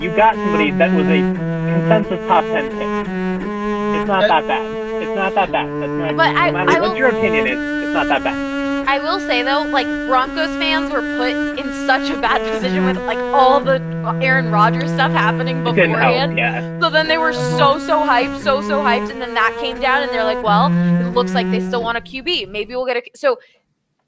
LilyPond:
\new Staff \with { instrumentName = "cello" } { \time 4/4 \tempo 4 = 88 a8 gis8 fis4 e4 a4 | gis8 fis8 gis4 a2 | d2 a4 d'4 | cis'4 d'2 cis'4 |
d'4 cis'4 a8 fis8 b4 | e1~ | e4 b4 cis'4 gis4 | ais4 b4 f4 fis4 | }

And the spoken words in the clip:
You got somebody that was a consensus top ten pick. It's not That- that bad. It's not that bad. That's my. But no I- matter I what will- your opinion is, it's not that bad. I will say though, like Broncos fans were put in such a bad position with like all the Aaron Rodgers stuff happening It didn't help. beforehand. Yeah. So then they were Mhm. so so hyped, so so hyped, and then that came down, and they're like, "Well, it looks like they still want a QB. Maybe we'll get a." So,